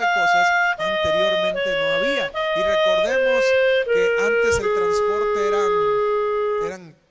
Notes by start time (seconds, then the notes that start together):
0.00 F5
0.77 D#5
1.53 C#5
2.33 D#5
3.08 C5
3.86 A#4
4.60 G#4